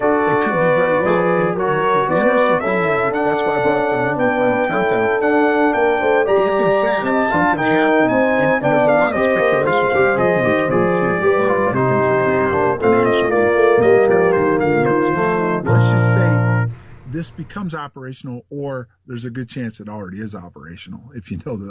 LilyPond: <<
  \new Staff \with { instrumentName = "trumpet" } { \time 4/4 \tempo 4 = 115 d''2. cis''4 | d''4 e''4 fis''2 | g''2 fis''4 g''4 | ais''4. a''4 g''4 gis''8~ |
gis''8 g''8 f''8 dis''4 f''4 dis''8~ | dis''8 d''2 c''4.~ | c''8 f''8 dis''8 d''4 dis''8 d''8 c''8 | f''8 c''4. ais'2 | }
  \new Staff \with { instrumentName = "horn" } { \time 4/4 a'4 b'2 ais'4 | b'4 a'2. | b'4 a'2 ais'8 c''8 | d''4. dis''8 f''8 ais'4 c''8~ |
c''8 d''4 c''2~ c''8~ | c''4. b'4 g'4.~ | g'8 f'2 g'4. | f'4. dis'8 d'2 | }
  \new Staff \with { instrumentName = "trombone" } { \time 4/4 fis'2 gis'4 fis'4~ | fis'4 e'4 d'2~ | d'4 e'4 d'2 | g'2 f'8 dis'4.~ |
dis'8 d'4 g'4 f'8 g'8 gis'8 | g'8 gis'4 g'8 f'8 dis'4. | d'8 c'4 ais2~ ais8~ | ais4 a4 f2 | }
  \new Staff \with { instrumentName = "tuba" } { \time 4/4 d'4 b4 f4 fis4 | b4 cis'4 d'4 cis'4 | b4 cis'4 d'4 ais8 a8 | g4. c'8 d'8 dis'4 c'8~ |
c'8 b4 c'8 ais8 gis8 g8 f8 | dis8 f4 g4 c4 c'8 | ais8 a4 ais8 a8 g8 f8 dis8 | d8 dis8 f4 ais,2 | }
>>